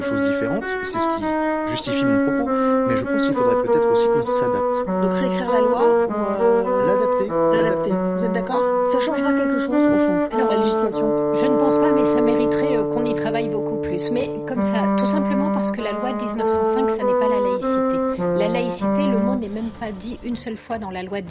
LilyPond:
\new Staff \with { instrumentName = "bassoon" } { \time 4/4 \tempo 4 = 99 cis'4 fis'8 e'8 dis'4 cis'4 | c'4 cis'8 b8 ais4 b4 | fis4 b8 ais8 gis8 ais8 b4 | e4 fis4 b4 cis'4 |
d'4 a4 d2~ | d1 | g2 gis4 a4 | b4 c'4 f4 g4 | }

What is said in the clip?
choses différentes, et c'est ce qui justifie mon propos, mais je pense qu'il faudrait peut-être aussi qu'on s'adapte. Donc réécrire la loi ou euh, l'adapter L'adapter. Vous êtes d'accord? Ça changera quelque chose au fond Alors la législation? Je ne pense pas, mais ça mériterait euh, qu'on y travaille beaucoup plus. Mais comme ça, tout simplement parce que la loi de 1905, ça n'est pas la laïcité. La laïcité, le mot n'est même pas dit une seule fois dans la loi de